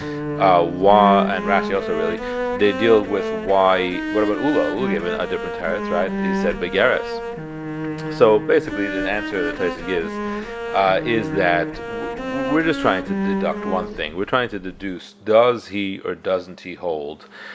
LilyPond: \new Staff \with { instrumentName = "cello" } { \time 4/4 \tempo 4 = 138 d2 g4 gis4 | a4 b4 c'4 a4 | ais4 dis'4 d'4 g8 a8 | ais4 gis4 g4 ais4~ |
ais4 dis2. | d'4 dis'8 d'8 c'8 ais8 gis4 | ais4 dis2 ais4 | c'4 cis'4 g4 gis4 | }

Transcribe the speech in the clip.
uh, why, and Rashi also really, they deal with why. What about Ula? Ula gave a different tarets, right? He said Begaris. So basically, the answer that Taisus gives uh, is that w- we're just trying to deduct one thing. We're trying to deduce: does he or doesn't he hold